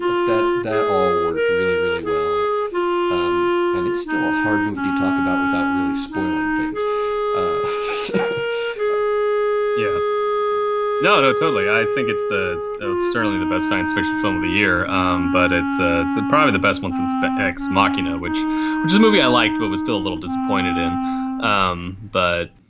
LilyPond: \new Staff \with { instrumentName = "clarinet" } { \time 4/4 \tempo 4 = 89 f'4 gis'4 ais'4 gis'4 | f'2 dis'4 cis'4~ | cis'4 dis'4 gis'2 | ais'4 gis'2.~ |
gis'2. f'8 dis'8~ | dis'2 cis'2~ | cis'4 c'4 cis'4 dis'4~ | dis'2 c'2 | }